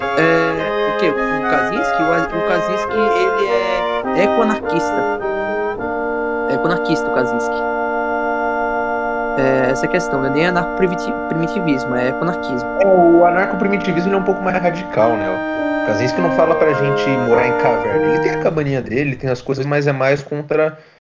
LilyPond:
<<
  \new Staff \with { instrumentName = "clarinet" } { \time 4/4 \tempo 4 = 104 f''4 dis''4 gis''8 fis''8 f''4 | dis''4 f''4 d''4 dis''4 | f''4 g''4 f''2~ | f''1~ |
f''1~ | f''1~ | f''2 g''2~ | g''4 f''2 g''4 | }
  \new Staff \with { instrumentName = "flute" } { \time 4/4 cis''4 c''4 dis''4. cis''8 | c''2 ais'4 g'4 | ais'1~ | ais'1~ |
ais'1~ | ais'1~ | ais'1 | c''2 ais'2 | }
  \new Staff \with { instrumentName = "trombone" } { \time 4/4 gis'1~ | gis'4 f'2 dis'4 | d'4 dis'4 d'2~ | d'1~ |
d'1~ | d'1~ | d'2 dis'2~ | dis'2 d'4 ais4 | }
  \new Staff \with { instrumentName = "tuba" } { \time 4/4 cis'4 gis4 c'4 cis'4 | gis4 a4 ais4 c'4 | ais8 gis8 g8 gis8 ais2~ | ais1~ |
ais1~ | ais1~ | ais2 dis'4 d'4 | c'8 ais8 gis4 ais4 dis4 | }
>>